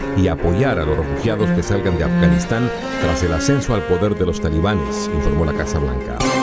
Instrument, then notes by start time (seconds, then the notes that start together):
cello
0.00 C#3
0.41 C3
0.81 A#2
1.04 C#3
1.24 D#3
1.40 F3
1.61 A#2
2.03 F3
2.44 A#3
2.81 C4
3.23 C#4
3.65 A#3
4.06 G#3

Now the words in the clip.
y apoyar a los refugiados que salgan de Afganistán tras el ascenso al poder de los talibanes, informó la Casa Blanca.